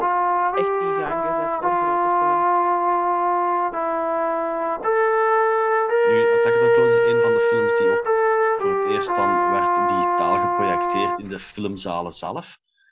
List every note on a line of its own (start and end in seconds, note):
0.00 0.53 F4
0.53 1.07 G4
1.09 1.61 E4
1.61 3.73 F4
3.73 4.80 E4
4.84 5.89 A4
5.89 8.03 A#4
8.05 8.58 A4
8.60 9.08 G4
9.08 11.22 F4